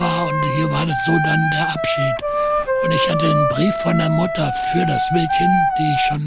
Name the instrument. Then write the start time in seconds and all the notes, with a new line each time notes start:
flute
0.00 C5
0.88 G5
1.74 E5
2.21 D5
2.66 C5
3.10 D5
3.52 E5
4.41 F#5
5.28 G5
5.70 F#5